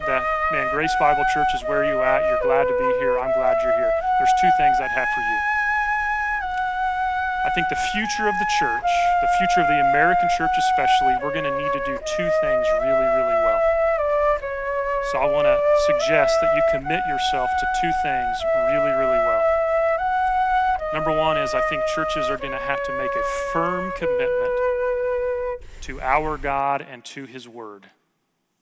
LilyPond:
\new Staff \with { instrumentName = "flute" } { \time 4/4 \tempo 4 = 75 dis''4 fis''4 dis''4 b'4 | e''4 fis''4 gis''2 | fis''2 gis''4 f''4~ | f''4 fis''4 cis''4 dis''4 |
e''4. d''8 cis''4 d''4 | e''4 fis''2 e''4~ | e''4 fis''4 dis''2 | cis''2 b'2 | }